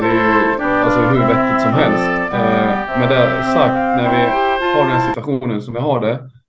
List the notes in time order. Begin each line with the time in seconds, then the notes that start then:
0.00 A3 E4 A4 C5
0.56 B3 D4 G4 D5
0.85 F4
1.14 C4 E4 E5
1.71 F3 A4 D5
2.28 G3 B3 G4
2.86 C3 C4 E5
3.44 C4
3.73 F5
4.02 E4 C5 G5
4.32 G4
4.60 F4 A5
4.88 E4